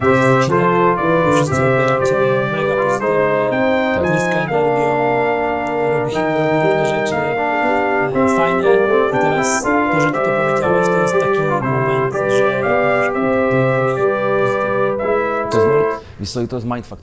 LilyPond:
<<
  \new Staff \with { instrumentName = "trumpet" } { \time 4/4 \tempo 4 = 120 e''4 c''4 d''4 e''4 | d''2 c''4 g''4 | gis''4 f''2.~ | f''16 g''2 f''4.~ f''16~ |
f''16 e''4 d''4 g''4 f''8.~ | f''16 e''4 d''2 c''8.~ | c''16 d''4 f''4 e''4.~ e''16 | d''2 e''4 c''4 | }
  \new Staff \with { instrumentName = "horn" } { \time 4/4 c''4 a'4 b'4 c''4~ | c''4 b'4 c''2~ | c''4 ais'2.~ | ais'2. gis'16 g'8.~ |
g'2.~ g'16 a'8 b'16~ | b'16 c''2~ c''8 b'8 g'8.~ | g'16 b'8. c''16 d''4 c''4.~ c''16 | b'2. a'4 | }
  \new Staff \with { instrumentName = "trombone" } { \time 4/4 g'4 f'2 g'4~ | g'4. f'8 dis'2~ | dis'4 d'2.~ | d'16 dis'2~ dis'8 d'4~ d'16~ |
d'16 c'4 ais8 c'8 d'8 e'8 f'8.~ | f'16 g'4 a'4 g'8. f'16 e'8.~ | e'16 g'2.~ g'8.~ | g'2 e'2 | }
  \new Staff \with { instrumentName = "tuba" } { \time 4/4 c4 f4 e8 d8 c4 | g2 gis4 c'4 | f4 ais2.~ | ais16 dis4 g4 ais4 b8.~ |
b16 c'4 g8 a8 b8 c'8 d'8.~ | d'16 g4 f4 g4 c8.~ | c16 g4 b4 c'8. c4 | g2 gis4 a4 | }
>>